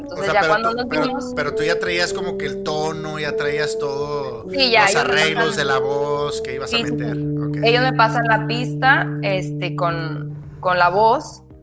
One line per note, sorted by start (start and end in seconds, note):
0.00 0.88 C#4
0.88 1.47 B3
1.49 2.05 A3
2.05 3.23 G3
3.25 4.43 A3
4.43 5.01 F#3
5.01 5.60 G3
5.61 6.79 A3
6.79 10.32 D3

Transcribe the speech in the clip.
Entonces ya cuando nos vimos... Pero tú ya traías como que el tono, ya traías todo, los arreglos de la voz que ibas a meter. Ellos me pasan la pista, este, con, con la voz